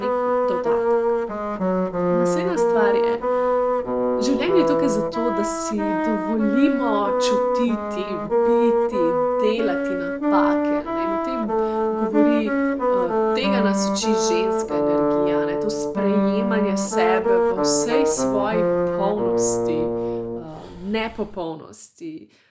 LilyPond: \new Staff \with { instrumentName = "bassoon" } { \time 4/4 \tempo 4 = 94 b4 ais4 gis8 fis8 f4 | ais4 b4 b,4 e4 | e'4 dis'4 cis'4 b4 | gis4 ais4 b4 cis'4 |
d'4 e'4 a4 d'8 cis'8 | b8 a8 g4 a4 d4~ | d4 g4. a8 ais8 d8 | dis8 c8 f4 ais,2 | }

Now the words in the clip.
nek dodatek. Naslednja stvar je, da Življenje je tukaj zato, da si dovolimo čutiti, biti, delati napake. Ne? In o tem govori, uh, tega nas uči ženska energija, ne? to sprejemanje sebe v vsej svoji polnosti, uh, nepopolnosti.